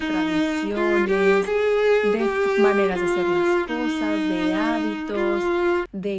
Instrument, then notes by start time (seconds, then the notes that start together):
violin
0.00 D#4
0.75 F4
1.07 G4
1.46 G#4
2.19 G4
2.95 F4
3.68 D#4
5.14 F4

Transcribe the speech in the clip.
tradiciones, de maneras de hacer las cosas, de hábitos, de